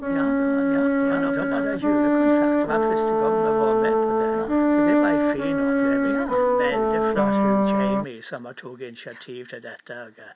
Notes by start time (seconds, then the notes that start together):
0.00 C#4
1.81 D4
2.67 A3
4.47 D4
5.37 C#4
6.28 B3
6.71 A3
7.14 G3